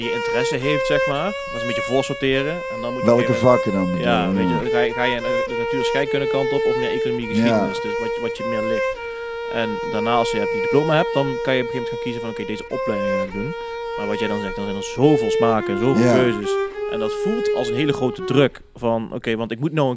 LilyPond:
\new Staff \with { instrumentName = "violin" } { \time 4/4 \tempo 4 = 104 ais'4 c''4 cis''2 | c''2.~ c''8 ais'8 | a'8 ais'8 c''8 ais'4 a'4.~ | a'8 ais'2 c''4 ais'8~ |
ais'1~ | ais'2 c''4 ais'4~ | ais'2 a'4 f'4~ | f'8 g'8 gis'2~ gis'8 fis'8 | }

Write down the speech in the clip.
je interesse heeft, zeg maar. Dat is een beetje voorsorteren. En dan moet je Welke vakken dan bedoel Ja, je? weet je, ga je, ga je de natuur- scheikunde kant op of meer economie geschiedenis, dus wat, je- wat je meer ligt. En daarna als je hebt die diploma hebt, dan kan je op een gegeven moment gaan kiezen van oké, deze opleiding ga ik doen. Maar wat jij dan zegt, dan zijn er zoveel smaken en zoveel Ja. keuzes. En dat voelt als een hele grote druk van, oké, want ik moet nou een